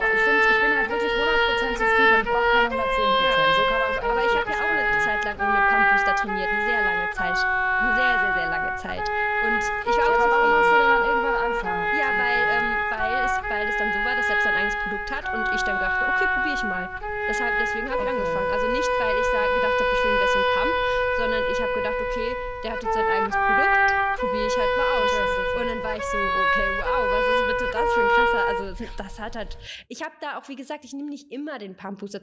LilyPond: \new Staff \with { instrumentName = "oboe" } { \time 4/4 \tempo 4 = 67 a'4 ais'4 a'8 ais'8 c''4~ | c''8 ais'8 gis'4 g'4 gis'4 | fis'2 gis'4 ais'4~ | ais'4 gis'4. fis'8 gis'4~ |
gis'4 fis'2 gis'4 | b'1~ | b'4. a'8 g'4 b'4~ | b'4 cis''4 b'4 ais'4 | }